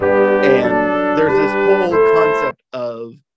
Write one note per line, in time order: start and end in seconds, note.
0.00 0.62 G3
0.00 0.61 B3
0.00 1.24 D4
0.00 0.62 G4
0.62 1.25 F#3
0.62 1.90 D4
0.62 1.25 A4
1.27 1.90 G3
1.27 1.89 G4
1.27 1.90 B4
1.89 2.51 A3
1.89 2.51 E4
1.89 2.51 A4
1.89 2.51 C5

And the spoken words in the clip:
And there's this whole concept of